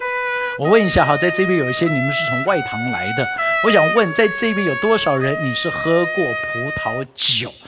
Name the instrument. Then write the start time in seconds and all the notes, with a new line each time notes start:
trumpet
0.00 B4
0.64 D#5
1.85 E5
2.47 F#5
3.38 E5
3.67 D#5
3.97 C#5
5.20 D#5